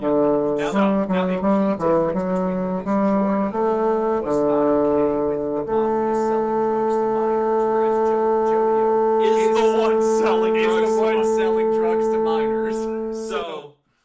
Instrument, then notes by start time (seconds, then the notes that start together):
bassoon
0.00 D3
0.72 G3
1.07 F#3
1.41 G3
1.78 E3
2.13 F#3
2.84 G3
3.51 A3
4.24 D3
5.66 A3